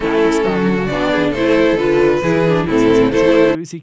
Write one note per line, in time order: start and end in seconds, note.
0.00 0.43 A3
0.00 0.86 C#4
0.00 0.43 E4
0.00 0.86 A4
0.43 0.89 F#3
0.43 1.10 F#4
0.86 1.31 B3
0.86 1.30 D5
0.92 1.36 D4
1.11 1.30 G#4
1.30 1.75 A3
1.30 1.77 E4
1.30 2.19 A4
1.30 1.77 C5
1.76 2.21 D3
1.76 2.22 F4
1.76 2.66 B4
2.22 2.66 E3
2.22 2.47 E4
2.22 2.67 G#4
2.47 2.68 D4
2.67 3.11 A2
2.67 3.12 C4
2.67 3.11 E4
2.67 3.12 A4
3.11 3.55 A3
3.11 3.55 E4
3.11 3.55 A4
3.11 3.55 C5